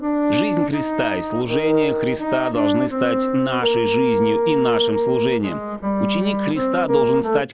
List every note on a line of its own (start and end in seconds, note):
0.00 0.71 D4
0.71 1.43 D#4
1.47 2.18 D#3
2.18 2.54 D#4
2.54 2.89 D4
2.89 3.60 C4
3.60 5.41 A#3
5.41 5.77 G#3
5.81 6.54 G3
6.54 6.87 C4
6.87 7.22 A#3
7.22 7.40 A3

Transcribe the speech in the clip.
Жизнь Христа и служение Христа должны стать нашей жизнью и нашим служением. Ученик Христа должен стать